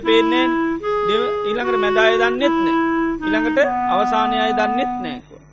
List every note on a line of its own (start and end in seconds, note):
0.03 0.80 E4
0.80 1.60 G#4
1.61 2.39 F#4
2.39 3.18 E4
3.18 3.58 D#4
3.61 5.20 B3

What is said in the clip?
පේනෑ ඊළඟට මැදාය දන්නෙත් නෑ. ඉළඟට අවසානයයි දන්නෙත් නෑකෝ.